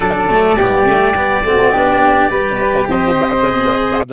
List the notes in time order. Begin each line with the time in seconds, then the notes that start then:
0.00 F#3 D4 A4 D5
0.28 A3
0.55 G3 G4
0.61 B3
0.85 A3
1.15 B3
1.44 A3 C4 F#4
1.72 B3 D4 G4
2.29 G3 G4 B4
2.87 C4 C5 D#5
3.45 G#4